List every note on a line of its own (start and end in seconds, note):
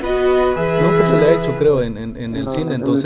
0.00 0.54 B3
0.00 0.55 F#4
0.00 1.64 B4
0.00 0.55 D#5
0.55 1.64 E3
0.55 1.63 G#4
0.55 1.63 E5